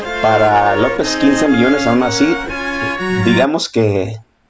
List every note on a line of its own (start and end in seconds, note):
0.00 0.50 A3
0.00 1.00 F4
0.00 0.49 C5
0.00 0.50 F5
0.50 1.00 A#3
0.50 0.99 A#4
0.50 0.99 C#5
1.00 1.48 C4
1.00 1.47 D#4
1.00 2.00 G#4
1.00 1.49 D#5
1.47 2.45 C#4
1.47 1.98 C#4
1.47 1.98 F5
1.98 2.47 A#3
1.98 2.48 A#4
1.98 2.48 F#5
2.48 2.98 C#4
2.48 2.98 F4
2.48 3.45 C#5
2.48 2.98 G#5
2.98 3.45 F#3
2.98 3.23 F#4
2.98 3.45 A#5
3.23 3.45 F4